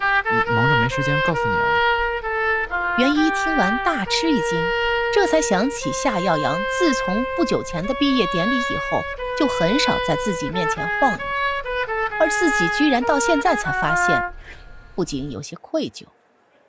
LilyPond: \new Staff \with { instrumentName = "oboe" } { \time 4/4 \tempo 4 = 134 g'8 a'8 ais'4 c''4 ais'4~ | ais'4 a'4 f'4 g'4~ | g'4 ais'2.~ | ais'4 c''2.~ |
c''4. cis''2~ cis''8~ | cis''8 b'2. a'8 | gis'4 cis''4 b'8 a'8 gis'4~ | gis'4 ais'4 gis'8 fis'8 f'4 | }